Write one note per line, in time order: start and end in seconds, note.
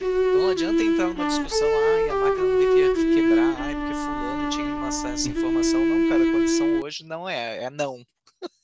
0.01 0.56 F#4
0.56 1.16 E4
1.16 1.46 D4
1.51 2.09 A4
2.09 2.36 G4
2.36 2.95 F#4
2.95 3.54 E4
3.56 5.35 D4
5.35 6.82 E4